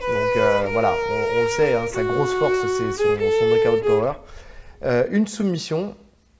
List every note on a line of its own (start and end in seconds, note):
0.00 0.63 B4
0.65 1.92 A#4
1.93 2.97 F#4
2.97 3.18 G#4
3.19 3.82 A4
3.82 4.03 G#4